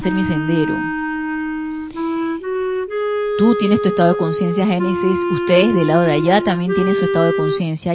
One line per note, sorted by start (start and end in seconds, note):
0.01 1.91 D#4
1.92 2.39 E4
2.39 2.87 F#4
2.87 4.76 G#4
4.76 6.66 F4
6.66 7.61 G4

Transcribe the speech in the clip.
ser mi sendero. Tú tienes tu estado de conciencia, Génesis. Ustedes del lado de allá también tienen su estado de conciencia.